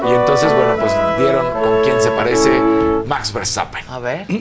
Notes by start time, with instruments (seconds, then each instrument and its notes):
0.00 bassoon B3, trombone F#4, viola B4, clarinet D5
0.42 bassoon A3
0.75 bassoon G#3, trombone E4, clarinet E5
1.13 bassoon E3
1.52 bassoon A3, viola A4, clarinet C#5
2.29 bassoon A2, trombone C#4, viola E4, clarinet A4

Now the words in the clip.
Y entonces, bueno, pues dieron con quién se parece Max Verstappen. A ver.